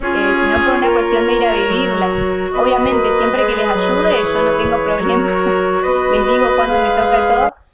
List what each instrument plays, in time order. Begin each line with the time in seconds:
0.00 bassoon C#4, clarinet F4, oboe G#4, flute C#5
0.81 bassoon A#3, oboe A#4
1.68 bassoon F#3, clarinet F#4
2.51 bassoon B3, oboe B4, flute D#5
2.89 bassoon A#3
3.31 bassoon G#3, clarinet G#4
3.74 bassoon F#3
4.16 bassoon E3, flute C#5
4.98 bassoon F#3, clarinet F#4, oboe A#4
5.82 bassoon B3, oboe B4, flute D#5
6.66 bassoon G#3, clarinet G#4, flute F5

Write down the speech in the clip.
sino por una cuestión de ir a vivirla. Obviamente, siempre que les ayude, yo no tengo problema, les digo cuándo me toca todo.